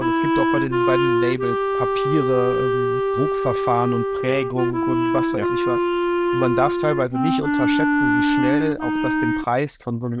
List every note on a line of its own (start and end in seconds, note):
0.00 0.67 E4
0.68 1.36 F4
1.37 4.55 G4
4.55 4.72 F4
4.72 5.38 E4
5.38 7.07 F4
7.10 7.41 C4
7.41 8.75 D4
8.76 9.44 D#4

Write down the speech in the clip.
Und es gibt auch bei den, bei den Labels Papiere, ähm, Druckverfahren und Prägung und was weiß ich was. Und man darf teilweise nicht unterschätzen, wie schnell auch das den Preis von so einem